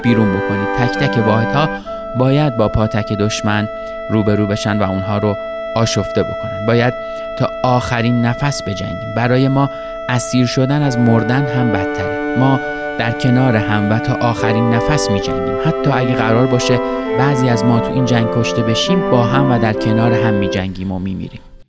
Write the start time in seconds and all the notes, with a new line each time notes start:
0.00 B3 D4 G4 G5
0.91 G3 B4
1.80 A3 C#4 A4 E5
10.76 D3 D4 F#5
14.34 B3 G4 D5
15.20 C4 E5
16.57 B3
17.04 A3 A4
17.50 G3
17.92 F3 D5
18.85 G3 B3 G4
19.28 F4
19.70 C3 G3 E4 C5